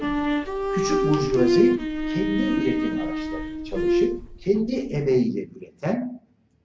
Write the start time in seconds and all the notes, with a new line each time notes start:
0.00 D4
0.46 G4
1.35 F4
1.77 D#4
3.74 F4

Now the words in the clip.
Küçük burjuvazi kendi üretim araçlarıyla çalışıp kendi emeğiyle üreten